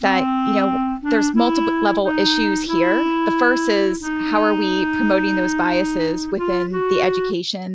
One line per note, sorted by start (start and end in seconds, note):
0.00 1.00 C4
1.01 1.33 D4
1.33 2.00 E4
2.02 2.65 D#4
2.65 3.98 E4
3.99 6.33 D#4
6.36 6.69 F4
6.69 7.33 F#4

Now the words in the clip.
that, you know, there's multiple level issues here. The first is how are we promoting those biases within the education